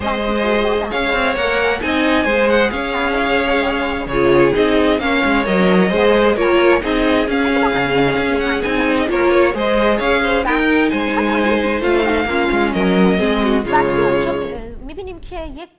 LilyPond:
<<
  \new Staff \with { instrumentName = "violin" } { \time 4/4 \tempo 4 = 132 dis''2 f''4 fis''4 | gis''4. fis''8 f''2~ | f''4 cis''4 dis''4 f''4 | dis''2 cis''4 dis''4 |
f''2~ f''8 fis''8 gis''8. dis''16 | cis''4 dis''4 f''4 g''4 | gis''2 f''2 | dis''2 cis''2 | }
  \new Staff \with { instrumentName = "violin" } { \time 4/4 c''2 cis''2 | dis''4 c''4 cis''2~ | cis''4 gis'2 cis''4~ | cis''4 c''4 ais'4 gis'4~ |
gis'1 | ais'8 cis''8 c''4 cis''8 c''8 ais'4 | c''2. f'4 | ais'4 gis'8 fis'8 f'2 | }
  \new Staff \with { instrumentName = "viola" } { \time 4/4 gis'2. ais'4 | dis'4 gis'2.~ | gis'4 f'4 dis'4 cis'4 | ais'4 gis'4 f'4 dis'4 |
cis'2. dis'4 | f'4 gis'2 dis'4~ | dis'2 f'8 dis'8 cis'4~ | cis'4 c'4 gis2 | }
  \new Staff \with { instrumentName = "cello" } { \time 4/4 gis2 cis'8 c'8 ais4 | c'4 gis4 cis'2~ | cis'4 cis4 c'4 ais8 gis8 | fis4 gis4 ais4 c'4 |
cis'4 cis4 cis'4 c'4 | ais4 gis4 cis'4 dis'4 | gis2 a4 ais8 gis8 | fis4 gis4 cis2 | }
>>